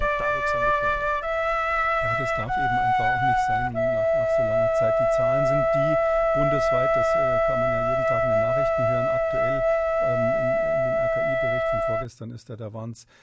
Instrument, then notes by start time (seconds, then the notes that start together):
flute
0.00 D5
1.22 E5
2.46 F#5
3.73 E5